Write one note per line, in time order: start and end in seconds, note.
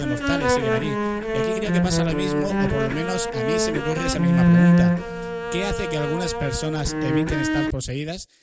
0.01 0.21 D4
0.21 0.41 C#4
0.41 0.60 B3
0.60 0.81 A3
0.82 1.22 G#3
1.22 1.63 A3
1.67 1.88 F3
1.88 2.09 E3
2.10 2.49 D3
2.49 2.69 G3
2.69 2.90 A3
2.92 3.33 A#3
3.33 3.75 A3
3.76 3.96 A#3
3.96 4.16 C4
4.16 4.97 F3
4.97 6.85 A#3
6.85 7.27 D#3
7.30 7.70 D#4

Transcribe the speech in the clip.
de mortales siguen allí. Y aquí creo que pasa lo mismo, o por lo menos a mí se me ocurre esa misma pregunta. ¿Qué hace que algunas personas eviten estar poseídas?